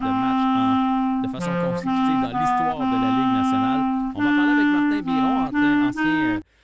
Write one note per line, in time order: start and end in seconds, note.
0.00 1.37 C4
1.37 1.82 F3
1.83 2.29 C4
2.29 2.75 B3
2.76 4.14 C4
4.16 5.03 D4
5.03 5.49 C4
5.50 5.93 D4
5.93 6.39 D#4